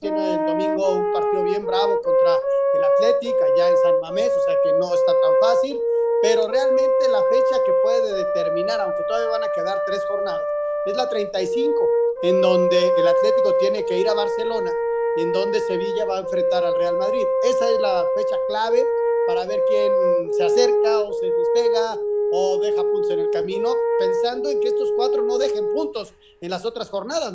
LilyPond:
\new Staff \with { instrumentName = "horn" } { \time 4/4 \tempo 4 = 74 dis'4 gis'4 ais'8 c''8 cis''4 | c''4 cis''4 c''4 ais'4 | c''2 d''2~ | d''2 ais'4 c''4~ |
c''4 ais'2. | c''2. ais'4 | c''4 gis'4 ais'4 gis'4~ | gis'4 ais'4 gis'2 | }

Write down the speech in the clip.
Tiene el domingo un partido bien bravo contra el Atlético allá en San Mamés, o sea que no está tan fácil pero realmente la fecha que puede determinar, aunque todavía van a quedar tres jornadas, es la 35, en donde el Atlético tiene que ir a Barcelona y en donde Sevilla va a enfrentar al Real Madrid. Esa es la fecha clave para ver quién se acerca o se despega o deja puntos en el camino, pensando en que estos cuatro no dejen puntos en las otras jornadas.